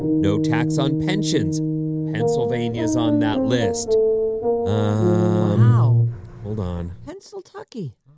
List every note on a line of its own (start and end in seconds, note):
0.00 2.19 D#3
2.19 2.74 A#3
2.77 3.04 D#4
3.04 3.32 D4
3.33 3.60 C4
3.60 3.86 A#3
3.86 4.42 A3
4.42 4.97 A#3
5.00 5.54 F3
5.54 6.10 A#2